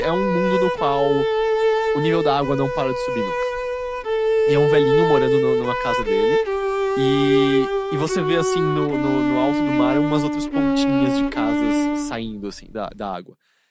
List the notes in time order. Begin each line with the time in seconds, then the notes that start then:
0.00 B4
0.77 A4
2.42 B4
4.04 A4
5.64 B4
6.05 A4
6.45 G4
8.07 F#4
8.90 D4
10.51 C#4
11.33 D4